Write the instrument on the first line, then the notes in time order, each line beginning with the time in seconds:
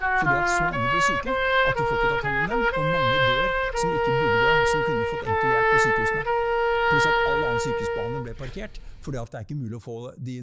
oboe
0.00 F#4
0.24 F4
0.72 C#5
1.26 C5
1.75 A#4
2.23 G#4
2.50 A#4
2.72 C5
3.73 A#4
5.25 A4
6.25 A#4